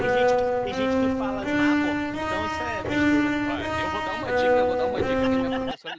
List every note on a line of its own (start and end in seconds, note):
0.00 0.71 B3
0.71 1.43 C4
1.43 2.14 D4
2.14 2.85 D#4
2.88 3.59 D4
3.59 4.26 D#4
4.26 4.97 B3
5.01 5.71 C4